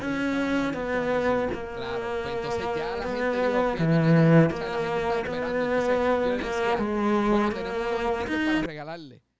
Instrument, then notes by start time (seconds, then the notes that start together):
cello
0.00 C#4
0.73 B3
1.53 A#3
3.02 B3
3.78 E3
4.50 A#3
5.26 B3
6.41 A#3
6.78 G#3
7.51 A#3
8.27 D#4